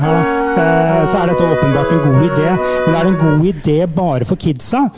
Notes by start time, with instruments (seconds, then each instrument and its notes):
0.00 bassoon A#3, clarinet C#4, oboe C#5, flute F#5
0.45 oboe F#4
0.86 bassoon F#3, clarinet F#4, oboe A#4
1.27 bassoon B3, oboe B4, flute D#5
1.66 bassoon E3, clarinet G#4, flute C#5
2.12 bassoon F#3, clarinet F#4, oboe A#4
2.52 bassoon B3, oboe B4, flute D#5
2.95 bassoon F#3, flute C#5
3.18 oboe A#4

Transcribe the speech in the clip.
her, da, Eh, så er dette åpenbart en god idé. Men er det en god idé bare for kidsa,